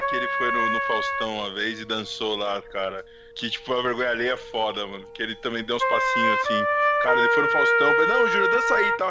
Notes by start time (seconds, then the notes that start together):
0.00 C#5
1.28 A#4
5.79 C5
6.44 D5
7.07 A#4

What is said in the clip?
Que ele foi no, no Faustão uma vez e dançou lá, cara. Que, tipo, a vergonha alheia é foda, mano. Que ele também deu uns passinhos assim. Cara, ele foi no Faustão, falei, não, Júnior, dança aí e tal.